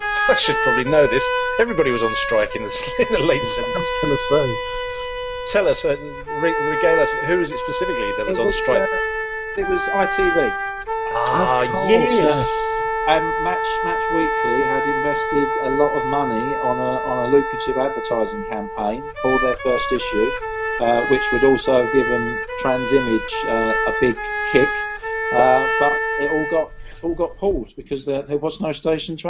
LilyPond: \new Staff \with { instrumentName = "oboe" } { \time 4/4 \tempo 4 = 72 gis'8 a'8 b'4 cis''4 b'4~ | b'2.~ b'8 a'8~ | a'4 b'4 a'4. g'8~ | g'4 a'2.~ |
a'1~ | a'2. d''8 cis''8 | b'8 a'8 gis'4 a'4 b'4 | a'4 gis'4 a'2 | }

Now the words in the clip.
I should probably know this. Everybody was on strike in the, in the late seventies. I was seventies. going to say. Tell us, uh, re- regale us. Who was it specifically that was It on strike? uh, it was ITV. ah, Of yes. Um, Match Match Weekly had invested a lot of money on a on a lucrative advertising campaign for their first issue, uh, which would also have given Transimage uh, a big kick, uh, but it all got all got pulled because there, there was no station to